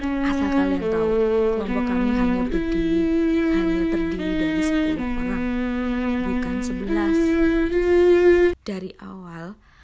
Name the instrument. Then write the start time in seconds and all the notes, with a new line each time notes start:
viola
0.00 C#4
0.80 A3
1.67 B3
2.51 E4
4.18 D#4
4.97 B3
6.88 E4
7.70 F4